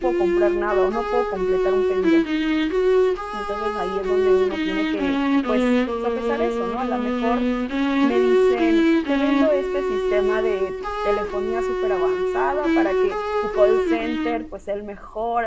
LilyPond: \new Staff \with { instrumentName = "viola" } { \time 4/4 \tempo 4 = 133 f'4. fis'8 gis'4 fis'4~ | fis'8 e'8 dis'4 fis'4 gis'4~ | gis'4 fis'4 dis'4 cis'4 | b4 ais2 b4~ |
b4 cis'4 fis'4 e'4 | cis'4 fis'2. | gis'4 fis'2. | e'8 fis'8 gis'4 fis'8. e'16 dis'4 | }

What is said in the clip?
puedo comprar nada o no puedo completar un pedido? Entonces ahí es donde uno tiene que, pues, sopesar eso, ¿no? A lo mejor me dicen, te vendo este sistema de telefonía súper avanzada para que tu call center, pues, sea el mejor,